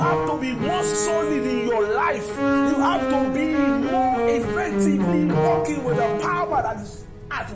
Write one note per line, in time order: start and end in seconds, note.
0.00 0.59 D#3
0.60 2.35 G#3
2.35 2.94 C#4
2.95 3.52 C4
3.52 3.82 C#4
3.84 4.13 C4
4.13 4.42 A#3
4.44 4.72 G#3
4.72 5.01 G3
5.01 5.31 F3
5.33 5.91 D#3
5.91 6.51 G#3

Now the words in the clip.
have to be more solid in your life. You have to be more effectively working with the power that is at